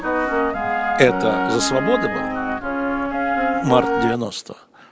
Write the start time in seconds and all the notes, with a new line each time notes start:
0.00 B3 D#4 F#4 D#5
0.26 A#3 C#4
0.53 G#3 B3 G#4 F5
1.05 F#3 C#4 A#4 F#5
1.56 G#3 G#4 D#5
2.10 G#2 C4
2.34 F#4
2.59 C#3 C#4 F4 C#5
3.09 C#4 G#4 F5
3.35 C4
3.65 A#3 A#4 F#5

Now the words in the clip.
это за свободы был, март 90-го,